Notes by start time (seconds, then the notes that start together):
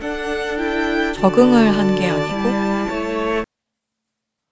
0.00 D4 A4 F#5
0.57 E4 G5
1.15 D3 F#4 D5 A5
2.28 G3 E4
2.88 A3 C#5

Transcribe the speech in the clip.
적응을 한게 아니고,